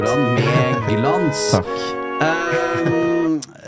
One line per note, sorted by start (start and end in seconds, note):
0.00 0.40 B3
0.00 0.41 B3
0.00 0.81 F#4
0.00 0.41 D#5
0.43 0.84 A#3
0.43 0.81 C#4
0.43 0.80 C#5
0.80 1.63 G#3
0.80 1.63 D#4
0.80 1.65 G#4
0.80 1.62 B4
1.63 2.46 A#3
1.63 2.45 C#4
1.63 3.28 F#4
1.63 2.45 C#5
2.45 2.86 B3
2.45 2.89 B3
2.45 3.28 D#5
2.89 3.28 A#3
2.89 3.28 D#4